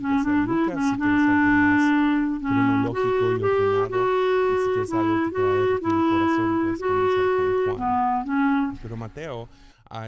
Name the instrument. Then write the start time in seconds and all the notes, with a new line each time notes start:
clarinet
0.00 C#4
0.23 D4
0.46 E4
0.72 C#4
0.97 D4
2.40 C#4
2.91 F#4
3.39 G4
3.89 F#4
4.87 E4
5.31 F#4
5.80 E4
6.79 F#4
7.75 B3
8.23 C#4